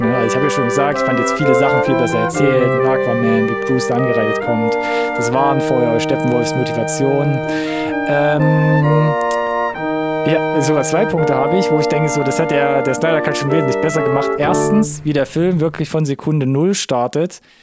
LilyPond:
<<
  \new Staff \with { instrumentName = "trumpet" } { \time 4/4 \tempo 4 = 129 d''2 e''4 f''4 | g''4 f''8 e''8 d''2~ | d''8 dis''4 f''2 g''8~ | g''1~ |
g''8 f''8 g''4 a''4 ais''4~ | ais''4 g''2. | f''1 | d''4 e''2 d''4 | }
  \new Staff \with { instrumentName = "horn" } { \time 4/4 b'2 c''8 b'8 c''4~ | c''8 b'8 c''2 b'8 ais'8~ | ais'1~ | ais'1~ |
ais'2 c''4 d''4~ | d''4 ais'2.~ | ais'1 | f'4 ais'4 a'8 g'8 fis'4 | }
  \new Staff \with { instrumentName = "trombone" } { \time 4/4 g'2. c'8 d'8 | e'8 f'8 g'2.~ | g'4. d'2 dis'8~ | dis'1~ |
dis'2. f'4~ | f'4 dis'2. | d'1~ | d'2 cis'4 a4 | }
  \new Staff \with { instrumentName = "tuba" } { \time 4/4 g2 c'4 a4 | e4 d8 c8 g2~ | g4. ais2 dis8~ | dis1 |
dis'4 d'4 c'4 ais4~ | ais4 dis2. | ais1~ | ais4 g4 a4 d4 | }
>>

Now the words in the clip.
Ne? Also ich habe ja schon gesagt, ich fand jetzt viele Sachen viel besser erzählt mit Aquaman, wie Bruce da angereitet kommt. Das Warnfeuer, Steppenwolfs Motivation. Ähm, ja, sogar zwei Punkte habe ich, wo ich denke, so, das hat der, der Snyder Cut schon wesentlich besser gemacht. Erstens, wie der Film wirklich von Sekunde Null startet.